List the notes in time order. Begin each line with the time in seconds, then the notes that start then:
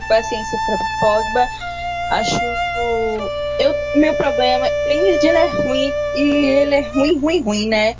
0.00 A5
1.60 F5
3.18 D5
6.92 D#5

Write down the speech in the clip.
paciência para Pogba. Acho eu, meu problema, Lingard ele é ruim e ele é ruim, ruim, ruim, né?